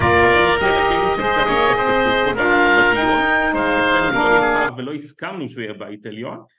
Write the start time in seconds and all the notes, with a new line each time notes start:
0.00 A#3 F4 A#4 D5
0.59 D#4 G4 D#5
1.18 G#3 G#4 C5
1.46 A#3 C#5
1.76 C4 C5
2.34 D4 F4 A#4 F5
2.93 D#4 G5
3.53 G#3 C5 F5
4.12 A#3 D4 A#4
4.41 G#4